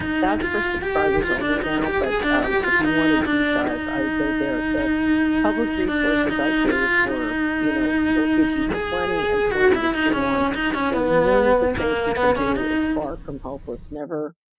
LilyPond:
\new Staff \with { instrumentName = "cello" } { \time 4/4 \tempo 4 = 148 dis'4 f'4 g'4 f'8 d'8 | dis'8 g'8 gis'8 d'8 g'8 f'8 dis'4 | d'4 dis'2.~ | dis'2~ dis'8 d'4 dis'8~ |
dis'8 f'4 dis'2~ dis'8~ | dis'4. gis'2 fis'8 | e'8 dis'8 cis'4 dis'8 cis'8 b4~ | b4 ais4 b8 cis'8 dis'4 | }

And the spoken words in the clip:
That's for subscribers only now, but um, if you want a deep dive, I would go there. At the public resources I gave were, you know, will give you plenty and plenty to chew on. There are millions of things you can do. It's far from hopeless. Never,